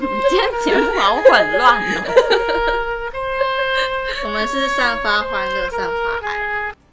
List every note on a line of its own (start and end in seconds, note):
0.00 0.51 C5
0.51 1.03 A#4
1.05 2.07 G#4
2.07 3.10 A#4
3.13 4.15 C5
4.15 5.18 C#5
5.20 5.71 C5
5.71 6.21 A#4
6.21 6.73 G#4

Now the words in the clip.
今天节目好混乱哦。我们是散发欢乐，散发爱。